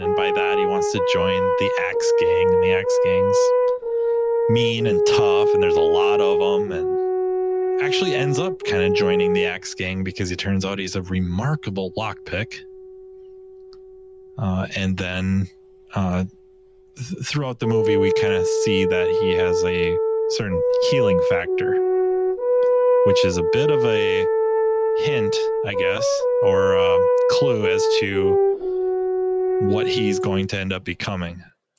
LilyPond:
\new Staff \with { instrumentName = "horn" } { \time 4/4 \tempo 4 = 63 gis'4 b'4 ais'4 b'4 | ais'4 gis'2 fis'4~ | fis'4 gis'4 fis'2~ | fis'1~ |
fis'2~ fis'8 a'4.~ | a'4. b'4 fis'4 b'8~ | b'8 a'2~ a'8 b'16 cis''16 b'8~ | b'4 a'8 g'8 fis'2 | }